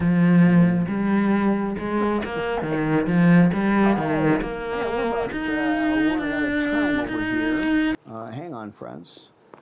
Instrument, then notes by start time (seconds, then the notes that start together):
cello
0.00 F3
0.88 G3
1.78 G#3
2.24 A#3
2.62 D#3
3.06 F3
3.53 G3
3.96 D#3
4.41 A#3
5.31 D#4
6.18 D4
7.07 D#4